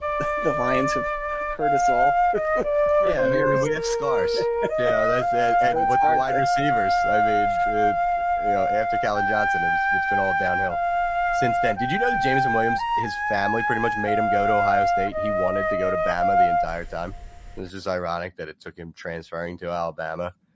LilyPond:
\new Staff \with { instrumentName = "flute" } { \time 4/4 \tempo 4 = 115 d''2. f''4~ | f''8 dis''8 d''4 c''4 ais'4~ | ais'4 dis''4 f''4 g''4 | f''1~ |
f''4. g''2~ g''8~ | g''8 f''2 g''4.~ | g''8 ais''8 gis''2 f''4~ | f''4 dis''2 f''4 | }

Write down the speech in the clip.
the Lions have hurt us all. yeah, I mean, we have scars. yeah, that's. And it's with the wide to- receivers, I mean, it, you know, after Calvin Johnson, it was, it's been all downhill since then. Did you know that Jameson Williams, his family pretty much made him go to Ohio State? He wanted to go to Bama the entire time. It's just ironic that it took him transferring to Alabama